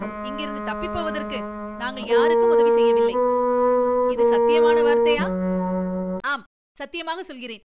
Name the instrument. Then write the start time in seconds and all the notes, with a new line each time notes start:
bassoon
0.00 G#3
2.08 A#3
3.10 B3
4.16 A#3
5.17 F#3